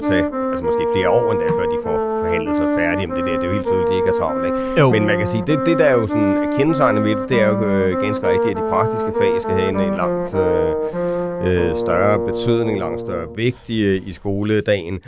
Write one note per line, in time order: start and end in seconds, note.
0.00 0.30 D4
0.31 0.61 C4
0.61 1.82 A#3
1.83 2.43 A3
2.43 3.04 D4
3.08 3.64 C4
3.64 4.24 A#3
4.25 4.86 C4
4.88 5.46 F3
5.46 6.07 C4
6.07 6.67 D4
6.67 7.27 C4
7.30 7.89 G3
7.89 8.20 C4
8.21 8.52 A#3
8.53 9.12 A3
9.12 9.41 A#3
9.41 9.72 A3
9.72 9.99 G3
9.99 10.29 F3
10.31 10.91 D#3
10.91 11.52 F3
11.54 13.36 A#2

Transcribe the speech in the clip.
tage altså måske flere år endda, før de får forhandlet sig færdige om det der. Det er jo helt tydeligt, de ikke er travlt. Ikke? Jo. Men man kan sige, det, det der er jo sådan kendetegnende ved det, det er jo øh, ganske rigtigt, at de praktiske fag skal have en, en langt... Øh, øh, større betydning, langt større vægt i, i skoledagen.